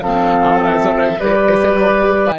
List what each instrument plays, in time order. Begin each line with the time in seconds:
0.00 bassoon F3, clarinet C4, oboe A4, flute F5
0.61 flute E5
1.18 bassoon G3, clarinet G4, oboe B4, flute D5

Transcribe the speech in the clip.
Ahora, eso no eh, ese no ocupa